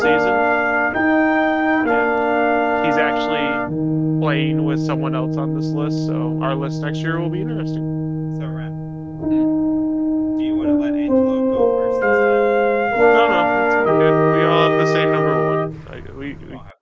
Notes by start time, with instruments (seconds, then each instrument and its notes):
0.00 tuba A#3, trombone D4, horn A#4, trumpet F5
0.92 trombone D#4, tuba D#4, trumpet G5
1.84 tuba A#3, trombone D4, trumpet F5
3.67 tuba D#3, trombone D#4, trumpet G5
9.22 tuba D#4
10.64 tuba D4
11.07 tuba C4, horn C5
11.56 tuba A#3
12.01 tuba G#3, trumpet F5
12.91 tuba A#3, trombone D4, horn A#4
13.85 tuba D#3, trombone G4, trumpet D#5